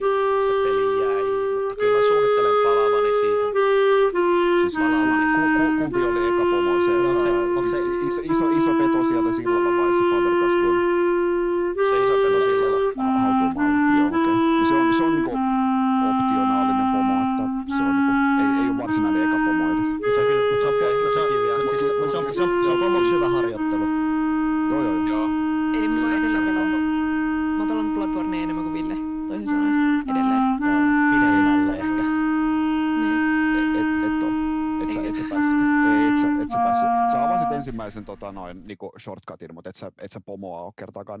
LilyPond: \new Staff \with { instrumentName = "clarinet" } { \time 4/4 \tempo 4 = 51 g'4. gis'4. g'8 f'8 | dis'4 f'2 e'4 | f'2 g'4 c'8 d'8 | e'4 c'2 cis'4 |
dis'4 gis'2 f'4 | dis'1~ | dis'4 d'8 c'8 d'4 dis'4~ | dis'2 d'4 ais4 | }